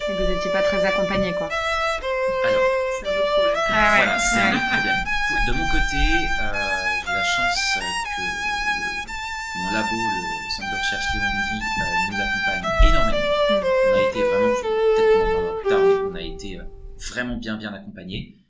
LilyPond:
\new Staff \with { instrumentName = "violin" } { \time 4/4 \tempo 4 = 119 d''2. e''4 | c''2 d''4 e''4 | f''4 g''4 gis''4 g''4~ | g''4 gis''4 f''4 g''8 ais''8 |
gis''2 a''2~ | a''4 g''2 a''4 | g''4 e''4 d''4 c''4 | b'4 a'2 g'4 | }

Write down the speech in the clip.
Et vous étiez pas très accompagné, quoi. Alors, c'est un autre problème. Ah voilà, c'est un autre problème. De mon côté, euh, j'ai la chance que le, mon labo, le centre de recherche Léon Duguy, euh, nous accompagne énormément. Hmm. On a été vraiment, peut-être qu'on en parlera plus tard, mais on a été euh, vraiment bien bien accompagné.